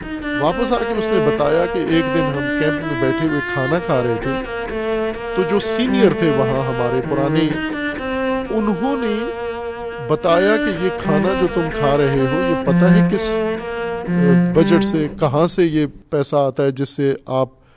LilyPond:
\new Staff \with { instrumentName = "cello" } { \time 4/4 \tempo 4 = 128 dis'8 d'8 c'8 ais8 a4 ais4 | c'4 d'4 e'4 f'4 | ais4 c'8 ais8 a4 ais4 | a8 g8 a4 ais4 dis4 |
dis'8 d'8 c'4 ais2~ | ais2 d'4 ais8 g8 | c'8 ais8 a8 ais8 c'4 f4 | a4 ais4 f4 g4 | }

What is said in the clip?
واپس آ کے اس نے بتایا کہ ایک دن ہم کیمپ میں بیٹھے ہوئے کھانا کھا رہے تھے۔ تو جو سینئر تھے وہاں ہمارے پرانے، انہوں نے بتایا کہ یہ کھانا جو تم کھا رہے ہو، یہ پتہ ہے کس بجٹ سے، کہاں سے یہ پیسہ آتا ہے جس سے آپ